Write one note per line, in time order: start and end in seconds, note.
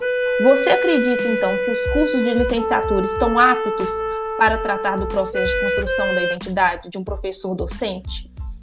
0.00 2.53 B4
2.53 5.33 A4
5.33 5.84 B4
5.85 6.36 C5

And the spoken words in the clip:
Você acredita, então, que os cursos de licenciatura estão aptos para tratar do processo de construção da identidade de um professor docente?